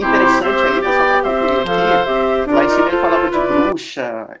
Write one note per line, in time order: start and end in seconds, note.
0.01 0.42 C3
0.01 0.43 E4
0.01 0.42 G4
0.01 0.41 C5
0.41 0.84 C4
0.41 1.67 G4
0.41 0.81 C5
0.41 0.82 E5
0.81 1.24 B3
0.81 1.22 D5
0.81 1.23 G5
1.23 1.64 C4
1.23 2.47 C5
1.23 1.65 E5
1.64 2.05 F3
1.64 2.06 A4
1.64 2.05 F5
2.05 2.45 C4
2.05 2.47 G4
2.05 2.46 E5
2.45 2.66 D4
2.45 3.72 F4
2.45 2.91 A#4
2.45 2.88 D5
2.68 2.88 D#4
2.88 3.30 F4
2.88 3.31 A4
2.88 3.30 C5
3.31 3.49 E4
3.31 3.72 B4
3.31 3.72 D5
3.49 3.70 D4